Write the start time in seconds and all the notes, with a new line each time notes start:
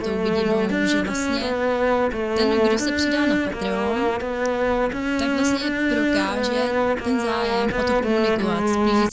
0.00 A3
0.70 D4
1.07 C#4
1.41 B3
2.12 A3
2.79 D4
3.53 A#3
4.20 B3
4.92 C#4
5.61 D4
6.27 B3
6.99 A#3
7.71 B3
8.03 A3
8.41 G#3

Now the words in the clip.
tou vidinou, že vlastně ten, kdo se přidá na Patreon, tak vlastně prokáže ten zájem o to komunikovat, zblížit